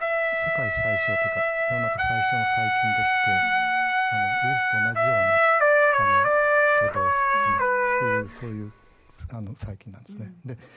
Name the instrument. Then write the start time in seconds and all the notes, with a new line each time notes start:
trumpet
0.00 E5
1.98 F#5
4.95 E5
5.60 D5
5.92 C#5
6.24 D5
6.94 C#5
7.59 B4